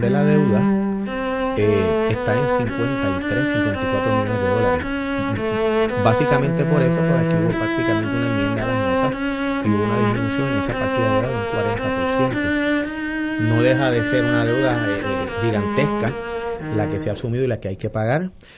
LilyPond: \new Staff \with { instrumentName = "cello" } { \time 4/4 \tempo 4 = 112 g2 c'4 a4 | b4 cis'4 d'4 c'4 | b4 cis'4 a4 b4 | e2 e'4 cis'4 |
c'4 cis'4 gis4 cis'4 | c'4 ais4 c'4 d'4 | dis'2 d'4 dis'8 d'8 | c'8 ais8 gis4 ais4 dis4 | }